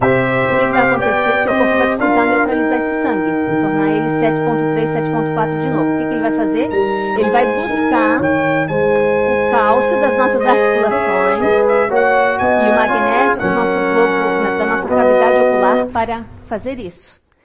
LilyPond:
<<
  \new Staff \with { instrumentName = "trumpet" } { \time 4/4 \tempo 4 = 121 e''4. f''8 g''4 dis''4 | f''4 g''2.~ | g''1~ | g''4. ais''4 gis''4.~ |
gis''8 g''4 gis''2~ gis''8~ | gis''4 dis''4 e''4 dis''8 e''8 | fis''4 gis''2 fis''4~ | fis''2 dis''2 | }
  \new Staff \with { instrumentName = "horn" } { \time 4/4 c''2 d''4 c''4 | ais'1~ | ais'1~ | ais'2~ ais'8 c''4 ais'8 |
c''8 cis''4 c''2~ c''8~ | c''2 cis''4 b'4 | cis''4 dis''4 cis''8 gis'8 ais'4~ | ais'2 fis'2 | }
  \new Staff \with { instrumentName = "trombone" } { \time 4/4 g'1 | f'4 dis'2.~ | dis'1~ | dis'1~ |
dis'1~ | dis'4 gis'2. | fis'2 f'4 cis'4~ | cis'2 b2 | }
  \new Staff \with { instrumentName = "tuba" } { \time 4/4 c4 c'4 b4 c'4 | d'4 dis'2 dis4~ | dis2.~ dis8 dis'8~ | dis'4. g4 gis4 dis'8~ |
dis'8 dis4 gis2~ gis8~ | gis2 cis'4 gis4 | ais4 b4 cis'4 fis4~ | fis2 b2 | }
>>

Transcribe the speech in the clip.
O que, que vai acontecer? Seu corpo vai precisar neutralizar esse sangue, tornar ele 7,3, 7,4 de novo. O que, que ele vai fazer? Ele vai buscar o cálcio das nossas articulações e o magnésio do nosso globo, da nossa cavidade ocular para fazer isso.